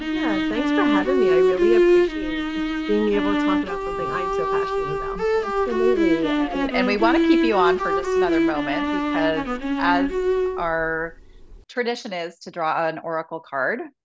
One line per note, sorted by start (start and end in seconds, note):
0.00 0.52 D#4
0.55 1.04 D4
1.04 1.56 F#4
1.58 2.07 F4
2.07 3.11 D#4
3.12 3.64 D4
3.67 5.18 G4
5.18 5.43 A4
5.43 5.68 G4
5.70 5.96 F#4
5.96 6.22 E4
6.22 6.48 D4
6.51 6.70 C#4
6.70 6.96 B3
6.99 7.51 E4
7.51 7.77 F#4
7.78 8.03 G4
8.03 8.28 F#4
8.28 8.53 E4
8.55 9.33 D4
9.33 9.45 C#4
9.45 9.58 B3
9.60 10.09 C#4
10.09 10.61 F#4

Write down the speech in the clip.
Yeah, thanks for having me. I really appreciate being able to talk about something I'm so passionate about. Absolutely. And and we want to keep you on for just another moment because as our tradition is to draw an oracle card